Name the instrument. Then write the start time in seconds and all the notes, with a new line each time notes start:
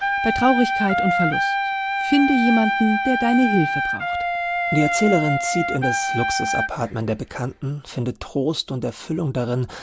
trumpet
0.00 G5
0.89 F5
1.31 G5
3.99 F5
5.80 G5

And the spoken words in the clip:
bei Traurigkeit und Verlust. Finde jemanden, der deine Hilfe braucht. Die Erzählerin zieht in das Luxusapartment der Bekannten, findet Trost und Erfüllung darin,